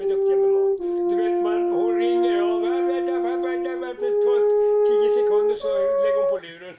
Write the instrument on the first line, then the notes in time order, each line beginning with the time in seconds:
horn
0.00 G4
0.79 F4
3.97 G#4
5.60 C#5